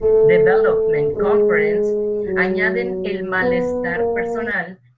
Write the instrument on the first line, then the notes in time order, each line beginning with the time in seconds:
tuba
0.01 A3
1.15 G#3
2.25 F#3
3.41 B3
3.95 A#3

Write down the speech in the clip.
Development Conference añaden el malestar personal